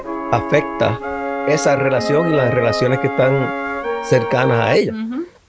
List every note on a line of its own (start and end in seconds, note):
0.00 0.95 C#3
0.00 0.96 E4
0.00 0.99 G#4
0.00 1.00 C#5
0.96 1.93 C#4
0.96 3.81 G#4
0.96 1.94 C#5
0.96 1.96 F5
1.93 2.88 C4
1.93 2.86 D#5
1.93 2.88 D#5
2.86 3.82 C#4
2.86 4.76 C#5
2.86 3.83 F5
3.82 4.76 A#3
3.82 4.76 A#4
3.82 4.76 G5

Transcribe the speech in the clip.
afecta esa relación y las relaciones que están cercanas a ella.